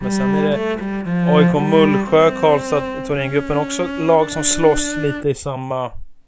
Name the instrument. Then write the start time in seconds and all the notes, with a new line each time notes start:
cello
0.00 G3
0.52 A3
0.80 G3
1.05 F3
1.56 G3
2.06 C4
3.14 C#4
4.18 D4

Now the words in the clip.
Men sen är det AIK Mullsjö, Karlstad, Thorengruppen också. Lag som slåss lite i samma